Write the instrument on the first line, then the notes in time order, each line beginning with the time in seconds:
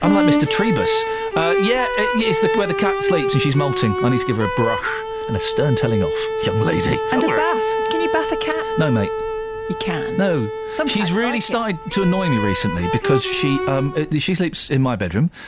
violin
0.01 D4
0.44 A4
1.31 G4
1.76 B4
2.20 A4
2.63 G4
3.53 F#4
4.39 B4
4.84 A4
11.90 B4
12.81 A4
13.01 G4
13.24 F#4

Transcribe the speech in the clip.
I'm like is Mr. Trebus. Uh, yeah, it- it's the, where the cat sleeps and she's molting. I need to give her a brush and a stern telling off, young lady. And a Don't worry. bath. Can you bath a cat? No, mate. You can. No. Some she's really like it. started to annoy me recently because she um, uh, she sleeps in my bedroom